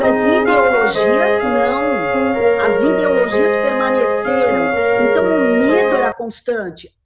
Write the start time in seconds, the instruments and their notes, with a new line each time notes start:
0.00 tuba C4, trombone D#4, horn G#4, trumpet D#5
0.45 tuba C#4, trombone F4, trumpet F5
0.71 trombone F#4, horn A#4
0.93 tuba G#3, trombone G#4, horn C5, trumpet D#5
1.39 tuba C#4, horn C#5, trumpet F5
2.12 tuba C4
2.34 tuba A#3, trombone A#4
2.60 tuba G#3
2.82 tuba F#3, trumpet D#5
3.30 tuba G#3, trombone G#4, horn C5
4.24 tuba C#4, horn C#5, trumpet F5
4.50 tuba C4
4.73 tuba A#3, trombone A#4
4.97 tuba G#3
5.19 tuba F#3, trumpet D#5
5.65 tuba G#3, trombone G#4, horn C5
5.90 trombone F#4